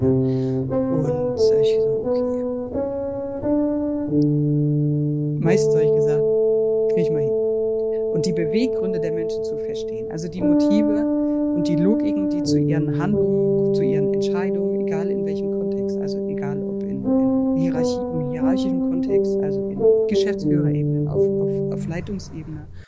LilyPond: \new Staff \with { instrumentName = "tuba" } { \time 4/4 \tempo 4 = 88 c4 c'8 b8 a4 b4 | cis'4 d'4 d2 | a1~ | a2.~ a16 d'8.~ |
d'2~ d'16 d4 g8.~ | g1~ | g4 c'4 b4 c'4 | g4 a8 g8 d4 g4 | }